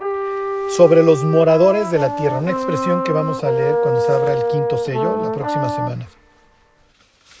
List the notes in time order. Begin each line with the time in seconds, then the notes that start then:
0.00 G4
1.46 E4
1.94 D4
2.44 C4
3.42 A#3
4.90 A3
5.43 D4